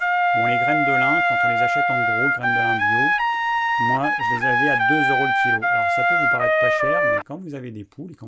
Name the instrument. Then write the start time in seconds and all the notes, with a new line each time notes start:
trumpet
0.00 F5
2.42 G5
2.79 G#5
3.19 A#5
4.02 G#5
4.19 A#5
4.40 G#5
4.79 G5
5.61 F5
6.39 D#5
6.79 D5